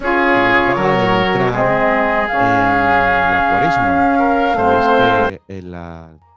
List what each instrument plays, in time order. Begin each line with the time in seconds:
0.00 bassoon C#4, saxophone F4, oboe G#4, flute C#5
0.75 bassoon F#3, saxophone F#4, oboe A#4
1.51 bassoon G#3, saxophone C4, oboe G#4, flute D#5
2.27 bassoon C#3, saxophone C#4, flute F5
3.80 bassoon C#4
4.19 oboe A#4
4.53 bassoon A3, saxophone C4, oboe C5